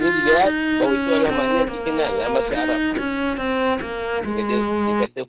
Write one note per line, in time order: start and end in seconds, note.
0.00 0.42 F4
0.43 0.84 D#4
0.84 1.26 C#4
1.29 1.67 C4
1.67 2.52 A#3
2.54 2.96 D#4
2.98 3.37 C#4
3.37 3.79 C4
3.81 4.23 A#3
4.24 5.06 G#3